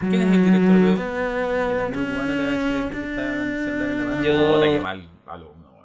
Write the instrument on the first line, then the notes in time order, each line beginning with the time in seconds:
cello
0.00 F#3
0.96 B3
1.94 C#4
2.92 D4